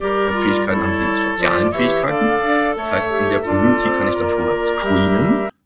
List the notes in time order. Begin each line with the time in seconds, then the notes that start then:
0.00 G3 G4 A#4 D5
0.33 F4
0.68 E4 A4 C#5
1.37 F3 F4 D5
1.71 E3 G4 C#5 E5
2.06 D3 A4 D5 F5
2.42 D4
2.75 A3 C#5 E5
3.09 G4
3.41 D4 F4 A4 D5
3.82 C4
4.14 A#3 A#4
4.81 G3 G4 E5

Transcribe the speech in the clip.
äh, Fähigkeiten, haben sie die sozialen Fähigkeiten. Das heißt, in der Community kann ich dann schon mal screenen,